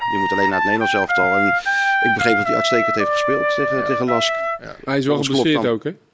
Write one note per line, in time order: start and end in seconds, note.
0.00 0.52 A#5
0.52 0.79 A5
0.80 1.07 G5
1.08 1.62 F5
1.64 2.18 G5
2.18 2.45 F5
2.45 2.99 E5
2.99 4.07 D5
4.07 4.61 E5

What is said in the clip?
Die moet alleen naar het Nederlands elftal. En ik begreep dat hij uitstekend heeft gespeeld tegen, Ja. tegen Lask. Ja. hij is wel geblesseerd ook hè.